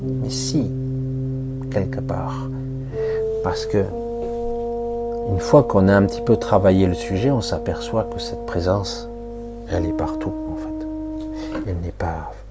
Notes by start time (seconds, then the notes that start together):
0.00 C3
2.92 A3
3.89 A#3
9.69 D#4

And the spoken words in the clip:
Mais si, quelque part. Parce que une fois qu'on a un petit peu travaillé le sujet, on s'aperçoit que cette présence, elle est partout en fait. Elle n'est pas